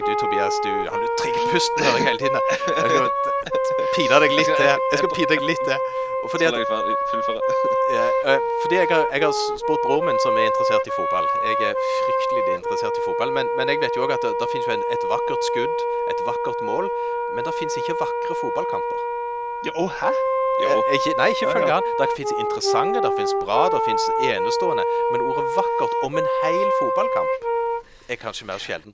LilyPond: \new Staff \with { instrumentName = "saxophone" } { \time 4/4 \tempo 4 = 69 gis'4 ais'4. c''8 cis''4 | c''2.~ c''8 cis''8~ | cis''8 c''4 ais'4 gis'8 ais'8 c''8~ | c''8 cis''4 c''4 ais'4.~ |
ais'1~ | ais'2. c''4~ | c''4 ais'8 gis'8 g'4 a'4 | ais'2 c''4. ais'8 | }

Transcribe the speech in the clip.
jeg du, Tobias, du har du trigget pusten hører jeg hele tiden. Jeg skal pine deg litt til. Jeg skal pine deg litt til. Fordi, at, ja, eh, fordi jeg, har, jeg har spurt broren min, som er interessert i fotball. Jeg er fryktelig interessert i fotball. Men, men jeg vet jo òg at det, det finnes jo en, et vakkert skudd, et vakkert mål. Men det finnes ikke vakre fotballkamper. Ja, å, hæ? Jo. Eh, Ikke, nei, ikke Ja, følge ja. han. Det finnes interessante, det finnes bra, det finnes enestående. Men ordet vakkert om en hel fotballkamp er kanskje mer sjelden.